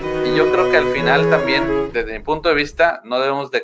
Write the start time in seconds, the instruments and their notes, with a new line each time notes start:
0.00 cello D#3, viola F#4, violin B4 D#5
0.48 cello B2
0.96 cello E3, viola G#4, violin C#5
1.41 cello C#3, viola E4, violin A#4
1.67 violin G#4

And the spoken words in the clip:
Y yo creo que al final también, desde mi punto de vista, no debemos de